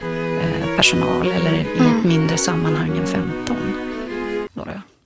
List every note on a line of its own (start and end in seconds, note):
0.00 0.82 E3
0.00 0.41 B3
0.00 0.61 G#4
0.00 0.59 B4
0.41 0.81 E4
0.59 0.81 A#4
0.59 0.80 C#5
0.81 1.22 B2
0.81 1.42 F#4
0.81 1.21 B4
0.81 1.22 D#5
1.21 1.64 F#3
1.21 1.62 A#4
1.21 1.61 C#5
1.42 1.62 E4
1.61 2.06 G#3
1.61 2.03 D#4
1.61 2.03 G#4
1.61 2.01 B4
2.06 2.26 A#3
2.06 2.66 C#4
2.06 2.64 F#4
2.06 2.45 A#4
2.27 2.44 B3
2.44 2.64 C#4
2.44 2.86 G#4
2.64 2.86 B3
2.64 2.84 F4
2.86 3.28 F#3
2.86 3.26 A#3
2.86 3.27 C#4
2.86 4.08 F#4
3.26 3.67 B2
3.26 4.47 B3
3.26 4.06 D#4
3.67 3.87 B3
3.89 4.10 A3
4.06 4.47 G#3
4.06 4.46 F4
4.06 4.47 G#4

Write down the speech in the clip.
eh, personal eller i ett mindre sammanhang än 15. Då då.